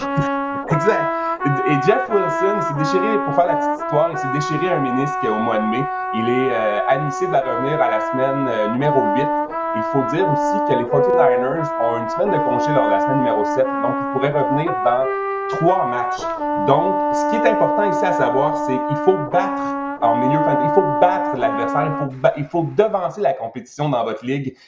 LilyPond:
\new Staff \with { instrumentName = "trombone" } { \time 4/4 \tempo 4 = 87 cis'4 e'4 fis'4 e'4 | cis'4 d'8 e'8 fis'2~ | fis'2~ fis'8. e'4~ e'16~ | e'8. d'4 e'4 d'4 b16~ |
b8. e'4 d'2 cis'16~ | cis'8. d'8 fis'8 g'4 fis'8. e'16 d'16~ | d'1 | cis'4 d'2 cis'4 | }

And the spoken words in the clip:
exact. Et Jeff Wilson, il s'est déchiré, pour faire la petite histoire, il s'est déchiré un ministre au mois de mai. Il est euh, admissible à revenir à la semaine euh, numéro 8. Il faut dire aussi que les 49ers ont une semaine de congé lors de la semaine numéro 7, donc ils pourraient revenir dans trois matchs. Donc, ce qui est important ici à savoir, c'est qu'il faut battre en milieu il faut battre l'adversaire, il faut, il faut devancer la compétition dans votre ligue.